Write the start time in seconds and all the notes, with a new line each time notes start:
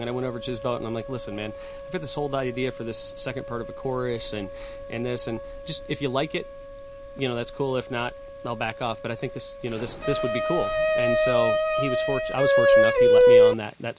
0.00 C#5
10.02 D#5
12.37 C#5
12.96 B4